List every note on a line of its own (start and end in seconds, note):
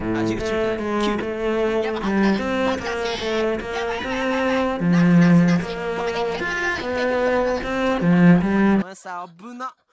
0.00 0.37 A2
0.39 0.79 A3
0.79 1.19 G#3
1.21 2.01 A3
2.02 2.38 G3
2.38 2.78 C4
2.78 3.18 A#3
3.19 3.59 A3
3.60 4.00 A#3
4.03 4.79 C4
4.79 5.59 F3
5.61 6.39 A#3
6.39 6.79 F4
6.80 7.60 B3
7.63 8.01 C4
8.01 8.41 F3
8.41 8.81 G3